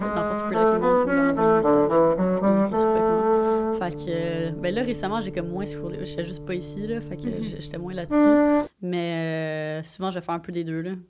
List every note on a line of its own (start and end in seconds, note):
0.00 0.52 G#3
0.52 0.79 A3
0.80 1.06 B3
1.06 1.33 C#4
1.35 1.62 A3
1.62 1.88 D3
1.88 2.15 E3
2.16 2.41 F#3
2.41 2.68 G3
2.71 3.77 A3
3.77 8.09 D3
8.09 8.63 D4